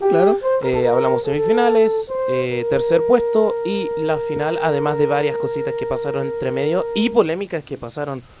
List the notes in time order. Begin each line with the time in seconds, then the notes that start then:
0.00 G4
0.41 C5
0.62 A#4
0.73 A4
0.82 A#4
1.23 A4
2.07 C5
2.49 A#4